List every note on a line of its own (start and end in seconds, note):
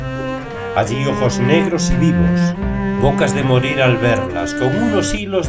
0.00 0.42 C4
0.42 0.85 A#3
0.88 1.30 G#3
1.30 1.70 G3
1.70 2.55 F3
2.55 3.42 G3
3.43 4.30 C4
4.30 5.17 D4